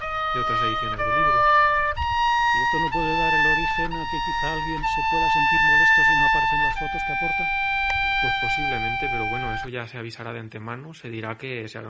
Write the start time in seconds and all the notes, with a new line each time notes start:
0.00 D#5
0.98 D5
1.96 A#5
2.91 A5
3.90 A#5
4.82 A5
6.75 G5